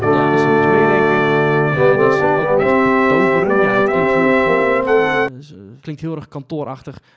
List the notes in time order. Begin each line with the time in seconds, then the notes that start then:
0.00 D3 A3 F#4 D5
1.74 G3 B3 G4
1.94 A3 C4
2.18 B3 D4
2.39 G3 B3
2.58 C4 E5
3.44 G3 B3 D5
3.87 C4 E5
4.00 C4
4.46 A#3
4.85 A3 A4 F#5